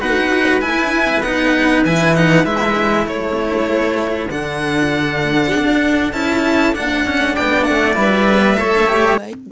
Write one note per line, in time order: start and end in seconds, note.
0.00 0.61 D#4
0.00 0.60 F#4
0.00 3.06 B4
0.00 0.60 F#5
0.60 1.22 E4
0.60 1.22 G#5
1.22 1.83 B3
1.22 1.86 D#4
1.22 1.83 F#5
1.84 2.45 E3
1.84 2.16 E4
1.84 2.15 G#5
2.15 2.45 D#4
2.15 2.45 F#5
2.45 3.06 G#3
2.45 4.28 E4
2.45 3.06 E5
3.06 4.28 A3
3.06 7.34 A4
3.06 4.30 C#5
4.29 5.52 D3
4.29 6.12 D4
4.29 6.12 F#5
5.54 6.12 D4
6.12 6.74 C#4
6.12 6.73 E4
6.12 6.73 A5
6.73 7.95 D4
6.73 7.05 D4
6.73 7.35 F#5
7.05 7.35 C#4
7.34 7.68 B3
7.34 8.57 D5
7.34 7.63 G5
7.63 7.96 A3
7.63 7.94 F#5
7.96 8.57 G3
7.96 8.57 B4
7.96 9.18 E5
8.57 9.18 A3
8.57 8.88 A4
8.57 9.18 C#5
8.88 9.18 G4